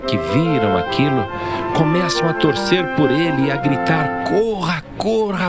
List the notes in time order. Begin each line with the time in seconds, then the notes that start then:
0.00 C4 G4 C5 E5
0.26 B3
0.40 A3 A4 F5
0.85 E4 G4 G5
1.26 F4 A5
1.49 E4
1.71 D4 D5
1.90 C4
2.13 A#3 G5
2.32 A3 C5
2.54 G3 A#4
2.76 C4 C5
2.95 D4
3.18 C3 E4
3.39 A#4
3.49 F5
3.60 F3 C4 A4